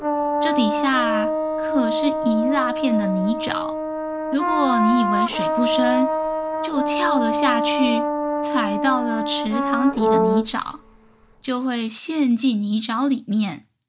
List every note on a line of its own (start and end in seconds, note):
0.00 0.91 D4
0.91 4.38 D#4
4.38 5.31 F4
5.32 6.72 D#4
6.72 9.49 D4
9.49 9.96 C#4
9.98 10.44 A3